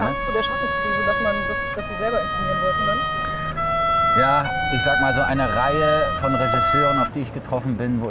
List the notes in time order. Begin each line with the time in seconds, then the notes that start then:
0.00 C#5
1.77 D#5
3.56 E5
4.43 F#5
5.35 D#5
6.21 E5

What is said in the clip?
kam es zu der Schaffenskrise, dass, man das, dass Sie selber inszenieren wollten dann? Ja, ich sag mal so eine Reihe von Regisseuren, auf die ich getroffen bin, wo